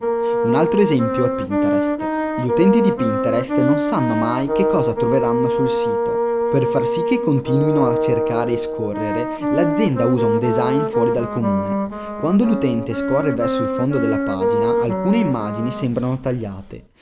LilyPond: \new Staff \with { instrumentName = "bassoon" } { \time 4/4 \tempo 4 = 121 ais2 c'4 d'4 | dis'4 ais4 c'4 d'4 | dis'4 dis4 ais2~ | ais2. dis4~ |
dis2 dis'4 d'4 | c'8 ais8 a4 ais8 gis8 g4 | gis4 cis4 cis'4 c'4 | cis'4 ais4 fis4 gis4 | }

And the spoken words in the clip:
Un altro esempio è Pinterest. Gli utenti di Pinterest non sanno mai che cosa troveranno sul sito. Per far sì che continuino a cercare e scorrere, l'azienda usa un design fuori dal comune. Quando l'utente scorre verso il fondo della pagina, alcune immagini sembrano tagliate.